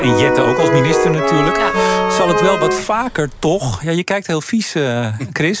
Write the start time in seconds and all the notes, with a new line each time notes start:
0.00 B2 D#4 F#4 B4
0.55 E3 E4 G#4
0.87 D#3 F#4
1.13 C#3 G#4 C#5 E5
1.72 F#3 A4 D#5
2.25 G#3 G#4 C5
2.57 F#4